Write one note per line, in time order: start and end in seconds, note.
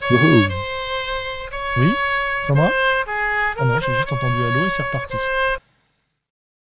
0.00 0.49 C#5
0.49 1.50 C5
1.51 2.53 C#5
2.54 3.05 C5
3.06 3.55 G#4
3.55 3.81 A#4
3.81 4.05 C5
4.05 5.07 C#5
5.09 5.58 C5